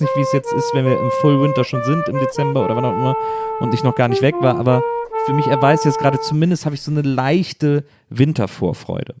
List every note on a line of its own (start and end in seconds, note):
0.00 0.42 C5
0.42 0.82 A#4
0.82 1.68 C5
1.71 2.11 D5
2.11 2.32 C5
2.34 2.55 A#4
2.55 4.03 A4
4.04 4.25 G4
4.27 4.66 F4
4.66 5.08 A#4
5.10 6.38 A4